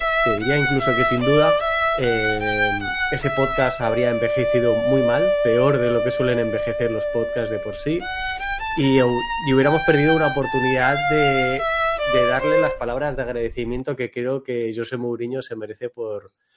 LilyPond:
\new Staff \with { instrumentName = "violin" } { \time 4/4 \tempo 4 = 150 e''4 fis''4 e''4 d''4 | e''4 fis''4 g''4 fis''4 | e''4. d''2~ d''8~ | d''1~ |
d''1 | fis''4 g''8 a''8 ais''2 | g''2 a''4 f''4~ | f''4 e''4 d''4 c''4 | }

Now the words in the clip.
te diría incluso que sin duda, eh, ese podcast habría envejecido muy mal, peor de lo que suelen envejecer los podcasts de por sí, y, hubiéramos perdido una oportunidad de, darle las palabras de agradecimiento que creo que José Mourinho se merece por,